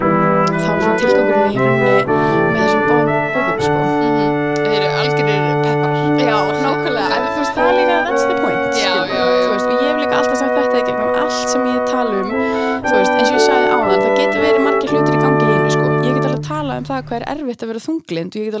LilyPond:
<<
  \new Staff \with { instrumentName = "trumpet" } { \time 4/4 \tempo 4 = 117 e'4 b'2 e''4 | d''2 e''4 fis''4~ | fis''1~ | fis''4.~ fis''16 a''4 g''4 fis''16~ |
fis''4.~ fis''16 dis''2~ dis''16~ | dis''1 | e''8 fis''8 g''4 fis''4 e''4~ | e''4 d''2. | }
  \new Staff \with { instrumentName = "horn" } { \time 4/4 b4 e'4 d'4 g'4 | fis'8 g'8 a'2.~ | a'1~ | a'2~ a'8. b'4 cis''16~ |
cis''4.~ cis''16 b'2~ b'16~ | b'1 | a'4 b'4 fis'4 b'4 | a'8 g'8 fis'2. | }
  \new Staff \with { instrumentName = "trombone" } { \time 4/4 g4. a8 b8 d'8 c'8 b8 | a4 d'4. cis'8 d'4~ | d'1~ | d'4.~ d'16 e'4 d'4 cis'16~ |
cis'4.~ cis'16 fis'2~ fis'16~ | fis'1 | e'4 d'2. | cis'4 a2. | }
  \new Staff \with { instrumentName = "tuba" } { \time 4/4 e4. fis8 g4 c4 | d8 e8 fis8 d8 a4 d4~ | d2.~ d8. d'16~ | d'4.~ d'16 cis'4 b4 ais16~ |
ais4.~ ais16 b2~ b16~ | b1 | c'4 b4 a4 g4 | a4 d2. | }
>>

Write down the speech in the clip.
það var svona tilgangurinn í runni með þessum báðum bókum sko. Mm Þeir eru algjörir pepparar. Já, nákvæmlega, en, veist, það er líka that's the point, Já, skilurðu. já, já. Veist, og ég hef líka alltaf sagt þetta í gegnum allt sem ég tala um, þú veist, eins og ég sagði áðan, það getur verið margir hlutir í gangi einu, sko. Ég get alveg tala um það hvað er erfitt að vera þunglind og ég get